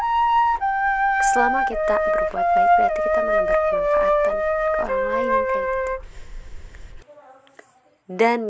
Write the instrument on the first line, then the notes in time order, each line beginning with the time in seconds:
flute
0.00 A#5
0.59 G5
1.72 D#5
2.35 F5
2.88 D#5
3.71 D5
4.28 D#5
4.88 C5